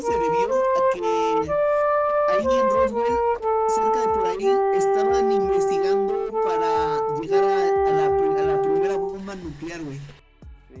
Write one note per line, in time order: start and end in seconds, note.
0.00 0.47 A#4
0.47 0.95 C5
0.97 1.45 A4
1.46 2.42 D5
2.42 2.89 C5
2.89 3.37 A#4
3.39 4.36 A4
4.37 6.29 G4
6.29 7.24 A4
7.24 9.18 G4